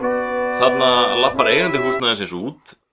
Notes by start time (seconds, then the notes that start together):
0.00 B3 F#4 B4 D5
1.33 C#4 E4 A4 E5
1.68 G4